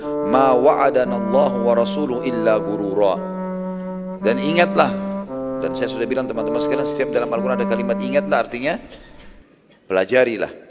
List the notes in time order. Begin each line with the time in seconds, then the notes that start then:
0.00 D3
1.04 G3
2.08 E3
3.13 F#3
4.20 G3
5.26 C3
6.33 D3
7.34 G3